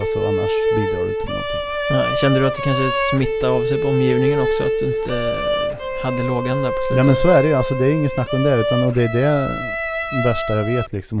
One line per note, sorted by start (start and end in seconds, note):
0.00 1.26 A4
1.26 2.54 D5
2.54 3.18 C#5
3.21 5.08 A4
5.08 5.72 D5
5.79 8.26 C5
8.26 8.90 D5
8.99 10.87 E5